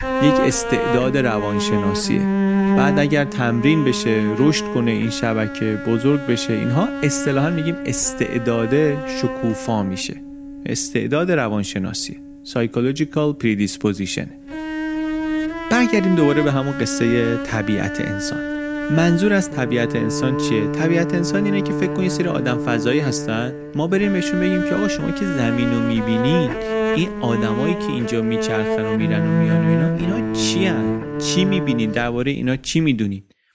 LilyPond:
\new Staff \with { instrumentName = "cello" } { \time 4/4 \tempo 4 = 60 c'8 ais8 gis4 g4 gis4~ | gis4 cis'2. | c'2 cis'2~ | cis'2~ cis'8 dis'4 e'8~ |
e'8 cis'4 d'2 d8~ | d1 | d'4 cis'4 b8 a8 gis4 | a4 e4 a,4 d4 | }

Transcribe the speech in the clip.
یک استعداد روانشناسیه. بعد اگر تمرین بشه رشد کنه این شبکه بزرگ بشه اینها اصطلاحا میگیم استعداد شکوفا میشه. استعداد روانشناسی psychological predisposition برگردیم دوباره به همون قصه طبیعت انسان. منظور از طبیعت انسان چیه؟ طبیعت انسان اینه که فکر کن یه سری آدم فضایی هستن. ما بریم بهشون بگیم که آقا شما که زمین رو می‌بینین این آدمایی که اینجا میچرخن و میرن و میان و اینا اینا چی چی می‌بینین؟ درباره اینا چی می‌دونین؟